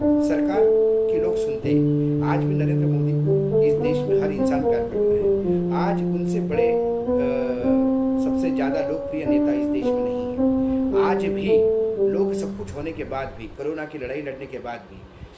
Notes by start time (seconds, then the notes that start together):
0.00 D4
0.53 A3
1.63 D3
3.25 G3
3.51 A3
3.79 B3
4.07 G3
4.37 C4
4.62 A#3
4.93 G#3
5.20 G3
5.43 F3
6.53 A#3
7.05 B3
7.62 C4
8.68 C#4
9.25 D4
9.81 B3
10.37 C4
10.91 G3
11.46 A3
11.96 G3